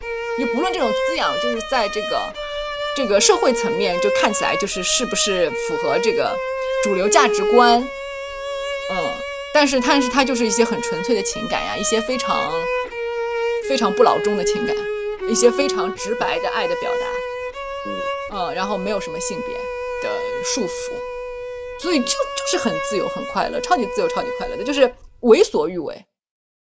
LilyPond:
\new Staff \with { instrumentName = "violin" } { \time 4/4 \tempo 4 = 77 ais'4 c''8 d''8 dis''4 d''4 | ais'4 c''8 cis''8 dis''4 ais'4 | c''4 gis'4 cis''2~ | cis''8 b'8 ais'4. dis''4 cis''8 |
b'8 ais'4 gis'2 fis'8~ | fis'8 b'2 cis''4 b'8~ | b'1 | cis''2 b'2 | }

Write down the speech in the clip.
你不论这种滋养，就是在这个这个社会层面，就看起来就是是不是符合这个主流价值观，嗯，但是但是它就是一些很纯粹的情感呀，一些非常非常不老中的情感，一些非常直白的爱的表达，嗯。嗯，然后没有什么性别的束缚，所以就就是很自由、很快乐，超级自由、超级快乐的，就是为所欲为。